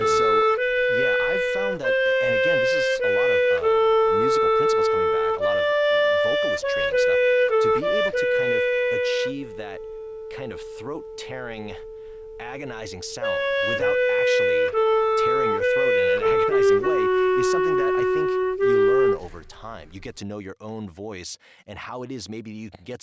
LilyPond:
\new Staff \with { instrumentName = "clarinet" } { \time 4/4 \tempo 4 = 100 a'4 b'2 c''4~ | c''4 b'4 a'2~ | a'4 d''2 cis''8 b'8~ | b'8 a'8 d''8 b'2 a'8~ |
a'1~ | a'2 cis''4 b'4~ | b'8 a'4. b'4 a'8 g'8 | fis'2. g'4 | }